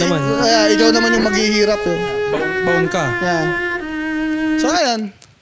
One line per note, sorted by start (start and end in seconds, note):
0.00 0.48 C#4
0.48 0.94 D#4
0.94 1.18 F4
1.24 1.40 F#4
1.40 2.35 G#4
2.40 2.84 F#4
2.84 3.79 F4
3.79 4.74 D#4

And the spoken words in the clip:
naman. i- ah, ikaw naman yung maghihirap yun. Baon, baon ka. Yeah. So ayun,